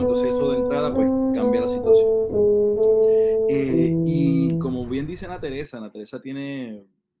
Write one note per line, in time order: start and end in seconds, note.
0.00 0.92 B3
0.93 1.37 C4
1.37 1.83 B3
1.83 2.29 A3
2.32 2.76 G#3
2.76 3.68 A3
3.70 4.62 E3